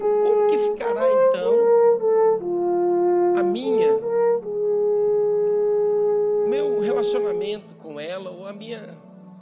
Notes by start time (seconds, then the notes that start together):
0.00 G#4
0.81 A#4
0.98 C5
1.41 A#4
1.99 A4
2.40 F4
3.62 A4
4.02 A#4
4.42 G#4